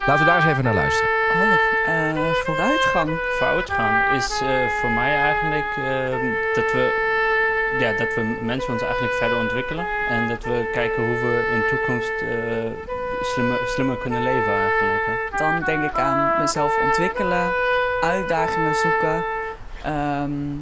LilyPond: \new Staff \with { instrumentName = "oboe" } { \time 4/4 \tempo 4 = 98 g'4 a'2~ a'8 b'8 | c''4 b'4 g'4 gis'4~ | gis'2 a'2~ | a'2 b'2 |
gis'4 a'2.~ | a'4 b'2 a'4~ | a'4 g'8 fis'8 e'4 a'4 | b'2 a'2 | }